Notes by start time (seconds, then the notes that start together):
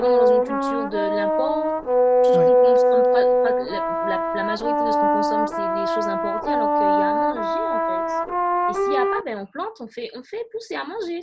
0.00 B3
0.46 C#4
0.91 D#4
1.83 B3
3.67 E4
4.60 D4
5.50 E4
6.44 D4
7.35 E4
8.28 F4
8.74 G4